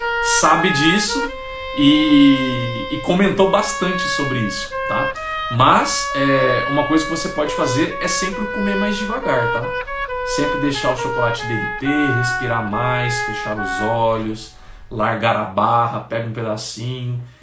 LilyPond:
\new Staff \with { instrumentName = "oboe" } { \time 4/4 \tempo 4 = 137 ais'4 gis'4. ais'8 c''4~ | c''2.~ c''8. cis''16~ | cis''2~ cis''8. c''4 dis''16~ | dis''8. cis''2.~ cis''16~ |
cis''4 b'4 cis''4 b'4~ | b'4 ais'4 b'8 cis''8 b'4~ | b'8 gis'8 ais'4 gis'4 fis'4~ | fis'4 gis'2 fis'4 | }